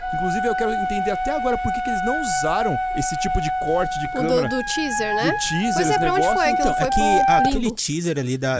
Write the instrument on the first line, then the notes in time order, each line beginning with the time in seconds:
flute
0.00 F#5
4.38 G#5
5.61 F#5
6.87 G5